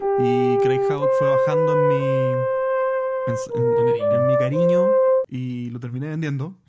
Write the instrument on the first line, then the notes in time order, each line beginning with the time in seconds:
horn
0.00 G4
0.99 C5
1.49 B4
1.99 C5
3.50 A#4
3.99 D5
4.51 C5